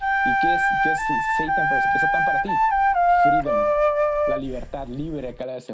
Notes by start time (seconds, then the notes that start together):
0.00 G5
0.97 A5
1.46 G5
2.47 A5
2.70 G5
2.93 F5
3.44 D5